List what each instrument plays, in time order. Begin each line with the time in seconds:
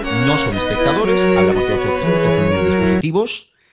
0.00 cello A#3, viola C#4, violin C#5 F#5
0.51 cello B3, viola D#4, violin B4 D#5
0.78 viola E4
1.02 cello F#3, viola F#4, violin A#4 C#5
1.53 cello B3, violin B4 D#5
1.77 violin C#5
2.02 cello E3, viola G#4
2.49 viola F#4, violin A#4
2.56 cello F#3
2.77 viola E4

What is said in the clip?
No son espectadores, hablamos de 801.000 dispositivos.